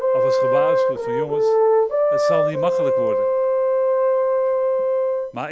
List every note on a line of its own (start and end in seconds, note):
0.00 0.95 C5
0.95 1.27 A#4
1.28 1.89 A4
1.89 2.53 D5
2.53 5.35 C5